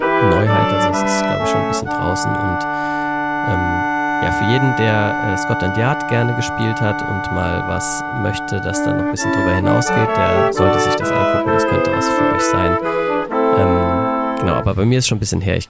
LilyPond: <<
  \new Staff \with { instrumentName = "clarinet" } { \time 4/4 \tempo 4 = 131 b'4 d''4 e''2 | fis''1~ | fis''1~ | fis''1~ |
fis''1 | a''4 fis''4 e''4 d''4 | e''4 c''2 b'8 a'8 | b'4 a'2. | }
  \new Staff \with { instrumentName = "trumpet" } { \time 4/4 g'4 a'4 b'4 a'4~ | a'1~ | a'1~ | a'1~ |
a'1~ | a'4. d''8 cis''4 a'4 | b'4 a'8 gis'8 a'2 | gis'4 e'2. | }
  \new Staff \with { instrumentName = "saxophone" } { \time 4/4 e'4 d'2 cis'4 | d'1~ | d'1~ | d'1~ |
d'1 | e'4 d'8 a'4 g'8 fis'4 | e'1~ | e'8 d'8 c'2. | }
  \new Staff \with { instrumentName = "bassoon" } { \time 4/4 e4 fis4 g4 a4 | d1~ | d1~ | d1~ |
d2. d'4 | cis'4 d'8 fis8 a4 d4 | gis4 a8 b8 c'8 d'8 e'4 | e4 a2. | }
>>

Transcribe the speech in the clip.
Neuheit. Also es ist, glaube ich, schon ein bisschen draußen und ähm, ja, für jeden, der äh, Scotland Yard gerne gespielt hat und mal was möchte, das dann noch ein bisschen drüber hinausgeht, der sollte sich das angucken. Das könnte was für euch sein. Ähm, genau, aber bei mir ist schon ein bisschen her. Ich